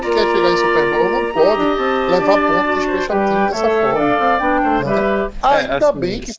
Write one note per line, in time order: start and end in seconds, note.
0.00 1.34 A#3
0.00 1.31 F4
0.00 1.33 D5
0.00 1.76 A#5
1.33 1.56 D#4
1.33 2.63 G4
1.33 2.19 D#5
1.56 1.77 D4
1.77 2.19 C4
1.77 3.08 A5
2.19 3.07 D4
2.19 2.84 D5
2.63 3.07 F#4
2.87 3.09 C5
3.08 3.51 G3
3.08 3.51 G4
3.08 3.51 B4
3.08 3.52 G5
3.51 3.95 A3
3.51 4.39 A4
3.51 3.94 C#5
3.51 3.96 E5
3.94 4.18 D4
3.94 4.60 D5
3.94 4.38 F5
4.19 4.40 C4
4.38 4.61 B3
4.38 4.83 D4
4.38 4.82 G5
4.62 4.83 A3
4.62 4.84 C5
4.83 5.27 G3
4.83 5.30 G4
4.83 5.30 B4
4.83 5.30 E5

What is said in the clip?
que quer chegar em Super Bowl não pode levar ponto de special team dessa forma, né? Ainda assim, bem que isso-